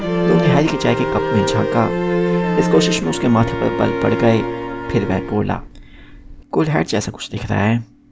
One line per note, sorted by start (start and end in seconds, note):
0.00 0.62 F3
0.00 0.62 F4
0.00 0.62 A4
0.00 0.60 D5
0.62 1.82 D#3
0.62 1.80 G4
0.62 1.81 A#4
0.62 3.03 C5
1.80 3.02 F3
1.80 2.40 F4
1.80 3.01 A4
2.42 3.02 D#4
3.02 5.42 A#2
3.02 5.43 C#4
3.02 5.43 F4
3.02 5.43 A#4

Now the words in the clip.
दो ने हैरी के चाय के कप में झांका। इस कोशिश में उसके माथे पर बल पड़ गए। फिर वह बोला कुल हैट जैसा कुछ दिख रहा है।